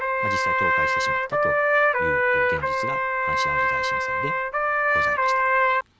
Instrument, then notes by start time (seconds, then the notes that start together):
trumpet
0.00 C5
1.31 D5
1.94 B4
2.62 C5
4.52 D5
5.17 C5